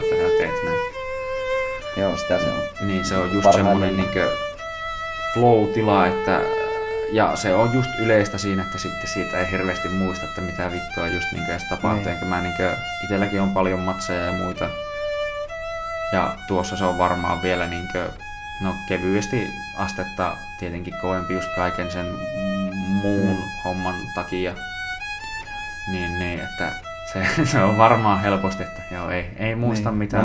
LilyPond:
\new Staff \with { instrumentName = "violin" } { \time 4/4 \tempo 4 = 66 a'8 b'8 c''4 d''4 e''4 | d''4 e''4 a'2 | f''4 e''2~ e''8. f''16 | g''8 f''16 g''16 f''2 e''4 |
d''4 e''4 fis''2 | gis''2. e''4 | dis''4 gis''2 fis''8 gis''16 a''16 | gis''4 fis''8 e''2~ e''8 | }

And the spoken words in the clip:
että sä teet näin. Joo, sitä se on. Niin, se on just semmoinen niin flow-tila, että ja se on just yleistä siinä, että sitten siitä ei hirveästi muista, että mitä vittua just niin edes tapahtuu. Niin. Enkä mä niin itselläkin on paljon matseja ja muita. Ja tuossa se on varmaan vielä niin kuin, no kevyesti astetta tietenkin kovempi just kaiken sen muun mm. homman takia. Niin, niin että se, se on varmaan helposti, että joo, ei, ei muista niin. mitään,